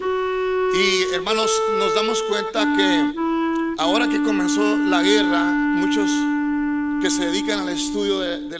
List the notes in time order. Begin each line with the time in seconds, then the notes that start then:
0.00 F#4
1.26 A4
2.54 D4
3.13 E4
3.79 D4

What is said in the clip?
Y hermanos, nos damos cuenta que ahora que comenzó la guerra, muchos que se dedican al estudio de,